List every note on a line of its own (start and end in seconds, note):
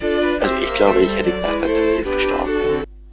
0.00 0.42 D4
0.00 0.39 F4
0.00 0.21 A4
0.00 0.41 D5
0.21 0.39 B4
0.39 0.62 C4
0.39 0.80 G4
0.39 1.41 C5
0.39 1.23 E5
0.62 0.82 A#3
0.82 1.03 A3
0.82 1.45 A4
1.03 1.24 G3
1.23 1.42 F#3
1.23 1.62 D5
1.42 1.62 G#3
1.42 2.04 E4
1.42 1.63 B4
1.62 2.03 A3
1.62 2.03 A4
1.62 2.03 C5
2.03 2.24 B3
2.03 2.65 D4
2.03 2.44 G4
2.03 2.45 B4
2.26 2.46 C4
2.44 2.64 D4
2.44 2.84 F#4
2.44 2.84 A4
2.64 2.84 D3
2.64 2.84 C4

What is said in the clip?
also ich glaube, ich hätte gedacht, dass ich jetzt gestorben wäre.